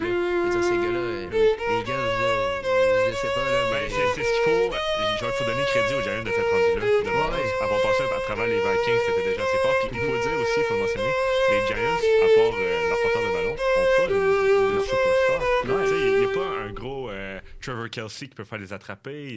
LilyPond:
\new Staff \with { instrumentName = "violin" } { \time 4/4 \tempo 4 = 115 f'2~ f'8 a'8 ais'8 cis''8~ | cis''4 c''4 cis''4. b'8 | ais'4 dis''4 cis''2 | ais'4 gis'8 ais'8 c''2 |
ais'2 c''4 ais'4~ | ais'4 c''4. ais'8 a'4 | ais'2 c''4 g'4~ | g'8 c''4 b'8 g'2 | }